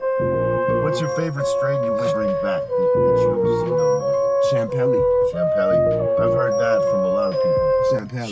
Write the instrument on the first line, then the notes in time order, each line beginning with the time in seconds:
horn
0.00 C5
1.36 C#5
2.68 B4
3.35 A#4
3.67 B4
3.99 C#5
4.68 B4
5.33 D#5
5.99 C#5
7.32 C5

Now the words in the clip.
What's your favorite strain you would bring back that, that you don't see no more? Champelli. Champelli. I've heard that from a lot of people. Champelli.